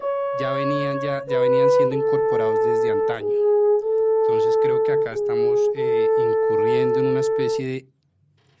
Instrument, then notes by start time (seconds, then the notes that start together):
horn
0.00 C#5
1.27 B4
1.90 A4
3.19 G#4
3.82 A4
5.11 G#4
5.75 A4